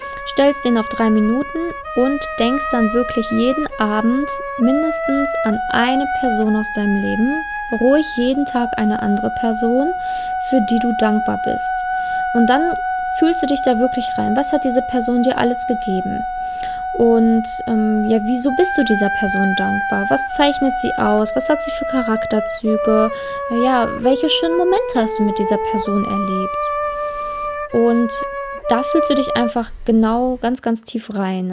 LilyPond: \new Staff \with { instrumentName = "flute" } { \time 4/4 \tempo 4 = 65 cis''2 dis''2 | cis''4 e''4 fis''4 gis''4~ | gis''4 fis''2.~ | fis''1~ |
fis''1 | g''2 fis''4 e''4~ | e''8 d''8 cis''4 b'4 a'4 | d''2 cis''4 d''4 | }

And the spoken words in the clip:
stellst den auf drei Minuten und denkst dann wirklich jeden Abend mindestens an eine Person aus deinem Leben, ruhig jeden Tag eine andere Person, für die du dankbar bist. Und dann fühlst du dich da wirklich rein. Was hat diese Person dir alles gegeben? Und ähm, ja, wieso bist du dieser Person dankbar? Was zeichnet sie aus? Was hat sie für Charakterzüge? Äh, ja, welche schönen Momente hast du mit dieser Person erlebt? Und da fühlst du dich einfach genau ganz, ganz tief rein.